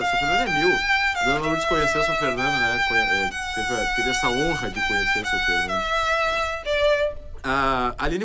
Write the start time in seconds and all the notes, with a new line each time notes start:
0.00 F5
0.46 G5
1.15 F5
1.43 E5
2.37 G5
3.31 F#5
4.75 G5
5.24 F#5
5.68 E5
6.65 D5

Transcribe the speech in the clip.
o seu Fernando é mil. A dona Lourdes conheceu o seu Fernando, né? É, teve, teve essa honra de conhecer o seu Fernando. A Aline